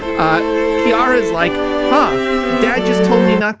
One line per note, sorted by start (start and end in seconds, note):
0.00 1.37 A3
0.00 1.39 E4
0.00 1.36 A4
0.00 1.37 C5
1.37 2.05 B3
1.37 2.07 D4
1.37 2.73 G4
1.37 2.06 D5
2.06 2.74 C4
2.06 2.41 C4
2.06 2.74 E5
2.41 2.73 B3
2.73 3.41 F#3
2.73 3.41 A3
2.73 3.41 A4
2.73 3.07 D5
3.07 3.41 C5